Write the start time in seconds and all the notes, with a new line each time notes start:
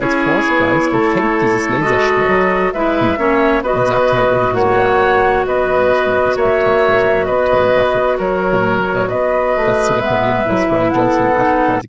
0.00 C#4 E4 G#4 C#5
0.48 B3
0.91 A3 A4
1.79 G#3 F#4 D#5
2.27 F#3
2.72 G#3 E4 B4 E5
3.17 A#3 C#4 C#5
3.62 B3 F#4 B4 D#5
4.53 A#3 C#5 F#5
5.45 B3 B4 D#5
6.36 A#3 C#5 E5
7.25 B3 B4 D#5
8.17 F#3 A#4 C#5
9.08 B3 B4 D#5
9.56 A3
9.99 G#3 B3 E5
10.45 F#3 E4
10.67 E3
10.90 B3 A4 F#5
11.34 D#4